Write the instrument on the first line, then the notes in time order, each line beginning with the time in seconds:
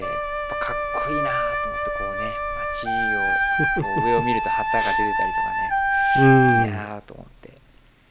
flute
0.00 D5
2.84 G5
3.81 A5
5.70 G5